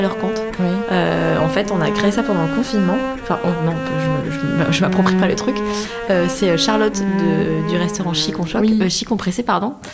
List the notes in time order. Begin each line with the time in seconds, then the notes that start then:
0.00 A3
0.54 A#3
1.06 C4
1.62 G#3
2.13 C#4
2.65 C4
3.18 A#3
3.71 C4
4.27 C#4
4.78 F#3
5.32 G#3
5.86 A#3
6.11 C4
6.38 C#4
6.92 G3
7.45 G#3
7.98 D#3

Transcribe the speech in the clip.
leur compte. Oui. Euh, en fait, on a créé ça pendant le confinement. Enfin, non, je, me, je, m'approprie pas le truc. Euh, c'est Charlotte de, du restaurant Chicon Choc, oui. Chicon Pressé, pardon.